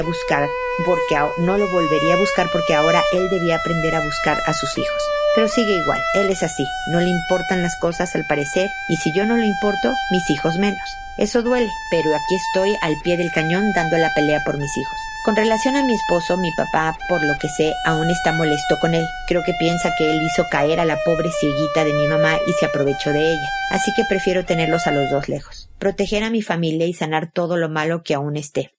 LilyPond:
\new Staff \with { instrumentName = "violin" } { \time 4/4 \tempo 4 = 76 b'2 cis''4 d''4 | e''2 d''4 e''4 | fis''2 g''2~ | g''2~ g''8 a''4.~ |
a''8 g''2 a''4.~ | a''4. g''8 fis''2~ | fis''8 f''4. dis''4 d''4~ | d''4 g''2 f''4 | }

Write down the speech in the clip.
a buscar porque no lo volvería a buscar porque ahora él debía aprender a buscar a sus hijos. Pero sigue igual, él es así, no le importan las cosas al parecer, y si yo no le importo, mis hijos menos. Eso duele, pero aquí estoy al pie del cañón dando la pelea por mis hijos. Con relación a mi esposo, mi papá, por lo que sé, aún está molesto con él. Creo que piensa que él hizo caer a la pobre cieguita de mi mamá y se aprovechó de ella. Así que prefiero tenerlos a los dos lejos. Proteger a mi familia y sanar todo lo malo que aún esté.